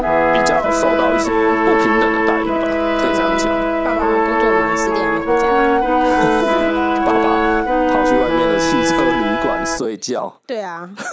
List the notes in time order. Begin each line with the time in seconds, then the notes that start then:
0.00 E3 B3 G#4 E5
0.62 G#3 E4 B4
1.24 A3 A4 C#5
2.45 G#3 B4 E5
3.99 A3 A4 C#5
4.89 G#4
5.20 A#3 C#5 F#5
5.50 C#4
5.80 B3 D#4 B4
6.16 A3
6.40 G#3 E4 E5
6.74 F#5
7.00 A3 C#5
7.65 B3 D#4 B4
8.25 E3 E4 G#5
9.19 E4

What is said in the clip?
比较受到一些不平等的待遇吧，可以这样讲。爸爸工作忙，十点还没回家吧？爸爸。跑去外面的汽车旅馆睡觉， 对啊，